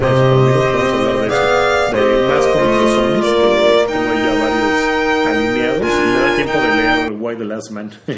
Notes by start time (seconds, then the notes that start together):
0.00 C3 G4 C5 D#5
0.63 C4
1.25 B3 G#4 D5 F5
1.92 C4 G4 C5 D#5
2.26 A#3
2.56 A3 F4
3.21 A#3 A#4 D5
3.87 D#4 G5
5.79 D4 F4 G#5
6.44 D#4 G5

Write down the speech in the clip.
de Super Amigos podemos hablar de eso, de más cómics de zombies que, que tengo ahí ya varios alineados y me da tiempo de leer Why the Last Man.